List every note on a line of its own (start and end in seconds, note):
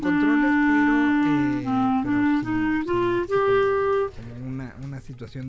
0.00 1.63 D4
1.63 2.04 C4
2.04 2.42 D4
2.42 2.83 D#4
2.84 3.25 F4
3.28 4.10 G4